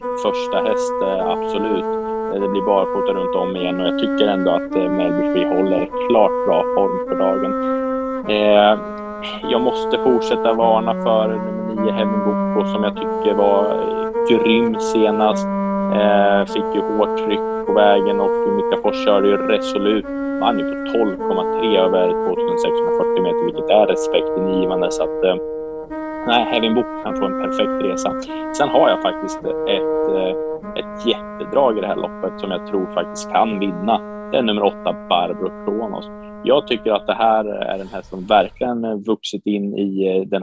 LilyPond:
\new Staff \with { instrumentName = "bassoon" } { \time 4/4 \tempo 4 = 51 b4 a4 b4 cis'4 | d'4 b4 c'4 gis4 | a4 fis4 g4 a4 | ais8 a8 g4 a4 ais4 |
c'4 cis'4 a4 ais4 | dis2 dis'4 c'4 | dis'4 dis4 gis2~ | gis1 | }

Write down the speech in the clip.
första häst, eh, absolut. Eh, det blir bara fota runt om igen och jag tycker ändå att Melby Free håller klart bra form för dagen. Jag måste fortsätta varna för nummer nio Hevin Boko som jag tycker var eh, grym senast. Eh, fick ju hårt tryck på vägen och Mika Fors körde ju resolut. Vann ju på 12,3 över 2640 meter, vilket är respektingivande så att eh, nej, Boko kan få en perfekt resa. Sen har jag faktiskt ett, eh, ett jättedrag i det här loppet som jag tror faktiskt kan vinna. Det är nummer åtta Barbro Kronos. Jag tycker att det här är en häst som verkligen vuxit in i eh, den